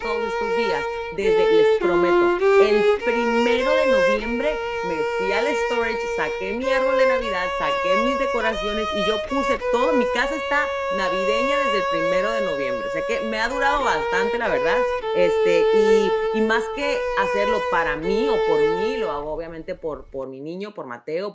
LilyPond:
\new Staff \with { instrumentName = "violin" } { \time 4/4 \tempo 4 = 100 ais'2 a'4 f'4 | g'8 gis'8 ais'4 c''4 ais'4~ | ais'2. c''4 | cis''2 b'16 dis''4~ dis''16 cis''8 |
b'4 cis''2.~ | cis''2~ cis''8 b'8 ais'4 | b'4 a'2. | b'2 a'2 | }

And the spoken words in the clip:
todos estos días, desde, les prometo, el primero de noviembre me fui al storage, saqué mi árbol de Navidad, saqué mis decoraciones y yo puse todo, mi casa está navideña desde el primero de noviembre, o sea que me ha durado bastante, la verdad, este, y, y más que hacerlo para mí o por mí, lo hago obviamente por, por mi niño, por Mateo,